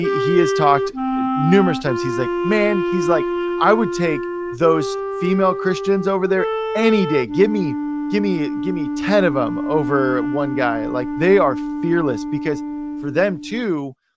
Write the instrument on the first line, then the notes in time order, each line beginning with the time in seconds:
clarinet
0.00 G4
0.92 C4
1.84 F4
4.57 G4
6.35 A4
7.26 D4